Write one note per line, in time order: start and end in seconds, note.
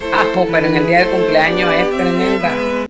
0.00 0.46 A3
0.00 1.43 E4
0.00 0.71 A4
0.00 0.45 C5
0.47 0.96 E3
0.47 0.95 B4
0.71 0.95 G#4
0.95 1.44 A3
0.95 1.43 A4
0.95 1.43 C5
1.43 1.92 B3
1.43 1.91 D4
1.43 2.17 G4
1.43 1.91 D5
1.91 2.39 C4
1.91 2.40 C4
1.91 2.86 E5
2.17 2.39 A4
2.39 2.86 G#3
2.39 2.86 B3
2.39 2.86 B4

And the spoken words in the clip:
Ajo, pero en el día de cumpleaños es tremenda